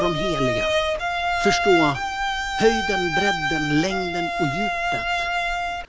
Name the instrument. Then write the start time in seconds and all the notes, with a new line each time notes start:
violin
0.00 D#5
0.99 F5
1.94 G5
3.89 F5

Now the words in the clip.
de heliga förstå höjden, bredden, längden och djupet